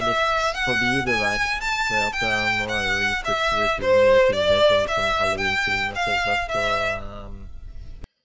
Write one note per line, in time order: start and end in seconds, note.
0.00 0.54 E5
0.54 1.06 F#5
1.06 1.60 G#5
1.60 2.12 A5
2.12 2.66 G5
2.68 3.22 F#5
3.24 3.78 E5
3.81 4.32 C5
4.32 4.86 D5
4.87 5.37 E5
5.37 5.91 G5
5.95 6.48 F5
6.48 7.02 E5